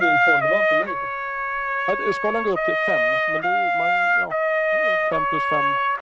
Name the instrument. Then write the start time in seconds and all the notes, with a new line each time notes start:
trumpet
0.00 F5
0.41 D#5
0.85 C#5
2.55 D#5
3.42 F5
4.30 D#5
5.11 C#5